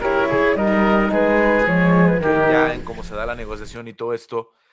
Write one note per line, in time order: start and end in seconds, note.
0.00 0.55 E4
0.00 0.28 G4
0.00 0.27 A#4
0.00 0.56 C#5
0.29 0.56 G#4
0.55 1.10 G3
0.55 1.65 D#4
0.55 1.12 A#4
0.55 1.10 D#5
1.11 1.66 G#3
1.11 2.21 G#4
1.11 1.67 B4
1.66 2.19 F3
1.66 2.20 G#3
1.66 2.07 C#5
2.07 2.20 B4
2.19 2.74 D#3
2.19 2.74 D#4
2.19 2.76 G4
2.19 2.75 A#4